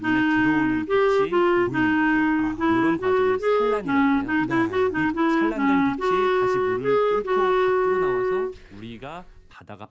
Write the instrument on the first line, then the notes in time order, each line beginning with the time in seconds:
clarinet
0.00 D#4
0.87 G4
1.28 F4
1.70 D#4
2.56 E4
2.98 F#4
3.38 G#4
3.84 C#4
4.24 D#4
4.47 E4
4.69 F#4
4.90 D#4
5.13 E4
5.53 C#4
5.98 F#4
6.80 G#4
7.24 F#4